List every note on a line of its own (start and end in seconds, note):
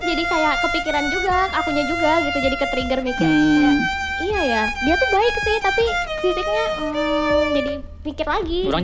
0.00 0.84 F5
0.84 1.28 F#5
1.31 3.04 F5
3.06 4.33 G5
4.33 4.75 G#5
4.75 5.18 G5
5.21 5.61 G#5
5.61 5.82 G5
5.86 6.06 F5
6.06 6.92 D#5
6.93 7.80 D5